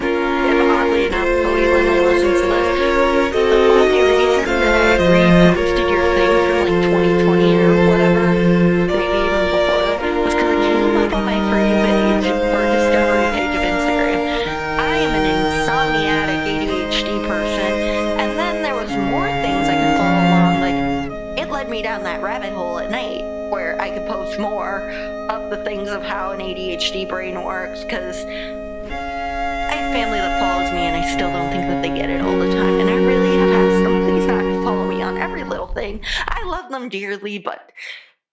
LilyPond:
<<
  \new Staff \with { instrumentName = "violin" } { \time 4/4 \tempo 4 = 54 ais'4 c''4 cis''4 dis''4 | f''8 dis''8 cis''4 c''2 | d''4 ais'4 dis''4 f''4~ | f''4 g''2 dis''4~ |
dis''4 f''2 dis''4~ | dis''1~ | dis''2 f''2~ | f''4 ais'2. | }
  \new Staff \with { instrumentName = "violin" } { \time 4/4 f'4 c''4. ais'8 a'8 ais'8 | c''4 ais'4 a'2 | ais'4 f'4 ais'4 c''4 | ais'2. c''4~ |
c''4 gis'2.~ | gis'1~ | gis'1~ | gis'4 fis'2. | }
  \new Staff \with { instrumentName = "viola" } { \time 4/4 cis'4 f'2 fis'4 | f'1~ | f'4 d'4 dis'2 | d'4 dis'2.~ |
dis'4 cis'2 c'4~ | c'1~ | c'2 cis'2~ | cis'1 | }
  \new Staff \with { instrumentName = "cello" } { \time 4/4 ais4 a4 ais8 cis'8 c'8 ais8 | a8 f8 ais4 f2 | ais4. gis8 g4 gis4 | ais4 dis2 gis4~ |
gis4 cis8 dis8 f8 cis8 gis4~ | gis1~ | gis2 cis'2 | cis4 fis2. | }
>>